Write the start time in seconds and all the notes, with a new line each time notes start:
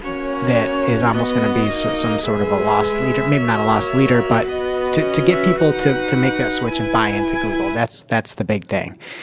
0.00 A#3 C#4 F#4 C#5
1.12 B3 D#5
1.68 A#3 D#4
2.22 G#3 G#4 B4 E5
3.32 A#3 F#4 C#5
4.44 B3 B4 D#5
5.00 C#4
5.31 E5
5.58 D#4 F#5
6.66 E4 G#5